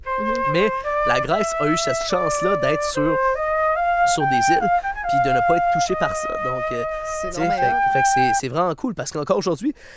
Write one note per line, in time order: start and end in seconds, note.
0.05 0.83 C5
0.83 1.25 D5
1.29 2.09 E5
2.09 2.93 D5
2.94 3.35 C5
3.35 3.75 D#5
3.75 4.17 F5
4.19 4.60 G5
4.60 4.81 F5
4.82 4.93 G5
4.94 5.03 G#5
5.03 5.87 F5
5.87 7.34 D#5
7.38 7.57 F5
7.57 8.40 G5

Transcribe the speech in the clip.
Mhm. Mais la Grèce a eu cette chance-là d'être sur, sur des îles, puis de ne pas être touchée par ça. Donc, euh, C'est fait, fait que c'est vraiment cool, parce qu'encore aujourd'hui,